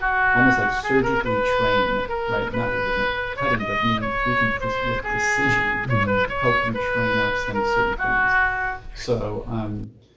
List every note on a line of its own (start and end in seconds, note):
0.00 0.83 F#4
0.83 1.02 G#4
1.02 1.23 A#4
1.24 2.08 B4
2.08 2.50 A#4
2.52 3.36 B4
3.36 3.57 C#5
3.59 4.01 D#5
4.01 4.60 C#5
4.60 5.02 C5
5.03 5.87 G#4
5.89 6.06 C#5
6.06 6.27 B4
6.29 6.71 C#5
6.74 7.54 B4
7.54 7.95 A#4
7.98 8.82 F#4